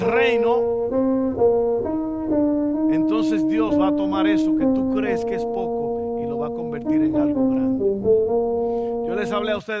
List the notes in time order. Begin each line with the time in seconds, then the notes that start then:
0.00 A#3
0.90 C4
1.37 A#3
1.84 D#4
2.30 D4
2.73 D#4
3.68 D4
4.12 D#4
4.60 C4
5.05 A#3
6.85 D#4
7.13 D4
7.34 C4
7.78 G3
8.03 A3
8.26 A#3